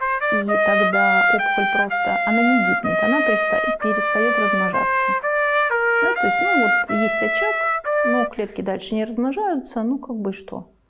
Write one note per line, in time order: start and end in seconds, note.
0.00 0.20 C5
0.20 0.44 D5
0.48 0.92 D#5
0.92 1.39 F5
1.39 1.86 G5
1.90 2.83 F5
2.83 3.78 D#5
3.80 4.73 D5
4.73 5.20 C5
5.22 5.70 D5
5.70 6.15 A#4
6.15 6.87 F5
6.88 7.83 E5
7.84 8.32 D5